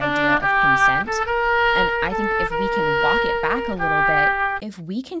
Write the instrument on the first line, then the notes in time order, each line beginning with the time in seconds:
oboe
0.00 D4
0.41 G4
1.06 A4
1.26 A#4
2.10 A4
2.50 A#4
3.78 G4